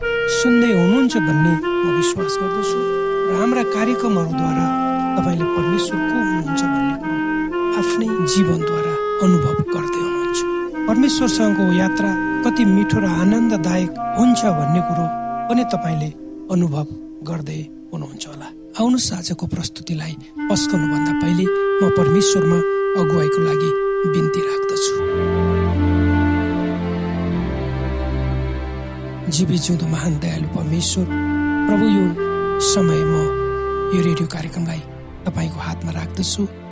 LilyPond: \new Staff \with { instrumentName = "clarinet" } { \time 4/4 \tempo 4 = 56 ais'4 dis'8 f'8 g'2 | c'4 f'8 dis'8 cis'8 dis'8 f'8 fis'8 | gis'4 f'4 dis'2~ | dis'4 ais2 dis'4~ |
dis'2. d'4 | g'1 | d'4 dis'2.~ | dis'4 d'4 g'2 | }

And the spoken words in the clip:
सुन्दै हुनुहुन्छ भन्ने म विश्वास गर्दछु र हाम्रा कार्यक्रमहरूद्वारा तपाईँले परमेश्वर को हुनुहुन्छ भन्ने कुरो आफ्नै जीवनद्वारा अनुभव गर्दै हुनुहुन्छ। परमेश्वरसँगको यात्रा कति मिठो र आनन्ददायक हुन्छ भन्ने कुरो पनि तपाईँले अनुभव गर्दै हुनुहुन्छ होला। आउनुहोस् आजको प्रस्तुतिलाई पस्कनुभन्दा पहिले म परमेश्वरमा अगुवाईको लागि बिन्ती राख्दछु। जीवी जिउँदो महान दयालु परमेश्वर प्रभु यो समय म यो रेडियो कार्यक्रमलाई तपाईँको हातमा राख्दछु।